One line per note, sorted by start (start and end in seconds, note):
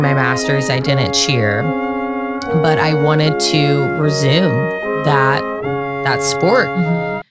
0.00 0.80 C4
0.00 0.42 F4
0.00 2.42 G#4
0.00 0.80 D#5
0.43 0.81 D#4
0.81 4.81 C#4
0.81 1.63 C#4
0.81 2.40 F5
1.63 2.43 C4
2.40 3.22 A#3
2.40 3.23 A#4
2.40 3.20 F#5
3.22 4.02 G#3
3.22 4.02 F4
3.22 4.02 F5
4.02 4.81 F#3
4.02 4.82 A#4
4.02 5.62 D#5
4.81 5.61 G#3
4.81 5.62 C4
4.81 7.22 G#4
5.62 7.22 C#3
5.62 6.84 C#4
5.62 7.22 F5
6.84 7.22 D#4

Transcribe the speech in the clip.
my master's i didn't cheer but i wanted to resume that that sport Mhm.